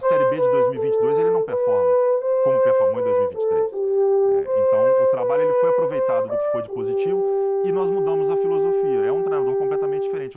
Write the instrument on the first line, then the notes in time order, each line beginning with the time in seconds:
horn
0.01 C5
0.37 B4
0.75 A4
1.48 B4
2.21 C5
2.94 B4
3.34 A4
3.72 G4
4.45 C5
5.17 B4
5.90 C5
6.28 D5
6.68 G4